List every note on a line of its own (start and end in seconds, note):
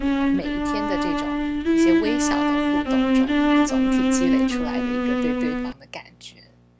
0.00 0.40 C#4
0.44 1.65 D4
1.65 2.03 E4
2.03 2.85 D4
2.85 3.26 C4
3.28 3.68 D4
3.68 4.50 C4
4.50 5.72 B3